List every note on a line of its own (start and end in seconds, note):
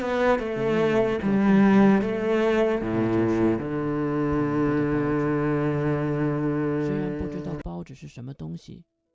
0.00 0.39 B3
0.39 1.19 A3
1.22 2.01 G3
2.01 2.81 A3
2.81 3.58 A2
3.58 7.58 D3